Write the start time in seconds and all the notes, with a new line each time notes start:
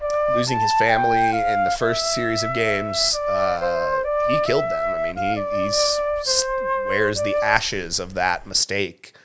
0.00 D5
0.47 A5
0.88 G5
1.32 F5
1.79 E5
3.12 D5
3.60 C5
4.04 D5
4.45 E5
5.15 F5
5.35 D5
6.26 C5
7.15 D5